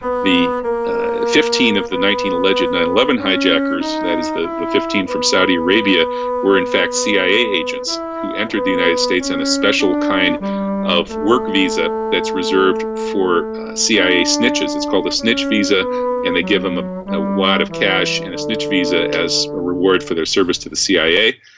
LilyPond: \new Staff \with { instrumentName = "bassoon" } { \time 4/4 \tempo 4 = 95 b4 ais2 b4~ | b4 cis'4 dis'4 e'4 | b1~ | b8 e'4 b4 cis'4 d'8~ |
d'8 g4 a2~ a8~ | a2 d'2 | cis'4 b4 fis4 g4 | e4 d2. | }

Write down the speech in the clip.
The uh, 15 of the 19 alleged 9 11 hijackers, that is, the, the 15 from Saudi Arabia, were in fact CIA agents who entered the United States on a special kind of work visa that's reserved for uh, CIA snitches. It's called a snitch visa, and they give them a, a wad of cash and a snitch visa as a reward for their service to the CIA.